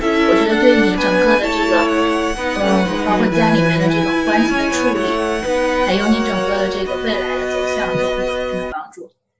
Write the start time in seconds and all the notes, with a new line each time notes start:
0.00 C#4 E4 A4 E5
0.46 D4 F#5
0.95 B3 B4 G#5
1.40 A3 E4 C#5 A5
1.88 F#5
2.36 B3 D#4 B4
2.60 A3 C#4
2.85 G#3 D#4
3.08 F#3
3.29 E3 E4 G#5
3.80 F#5
3.88 G#5
4.03 E4
4.26 D#4
4.50 C#4 C#5
4.71 B3
4.94 A3 F#5
5.41 B3 D#4 B4
5.90 A#3 F#4 C#5
6.86 B3 B4 D#5